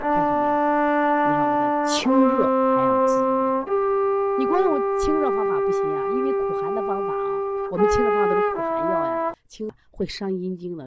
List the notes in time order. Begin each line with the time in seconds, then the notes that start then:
0.00 D4
2.06 C4
3.66 G4
7.77 G#4
8.55 E4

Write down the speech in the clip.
干什么呀？你要给他清热，还要滋阴。你光用清热方法不行呀，因为苦寒的方法啊。我们清热方法都是苦寒药呀，清会伤阴经的。